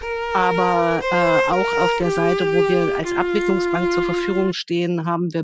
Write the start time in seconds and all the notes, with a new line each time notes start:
0.01 A#4
1.00 C5
1.51 A#4
2.02 G4
3.03 F4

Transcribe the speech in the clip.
aber äh, auch auf der Seite, wo wir als Abwicklungsbank zur Verfügung stehen, haben wir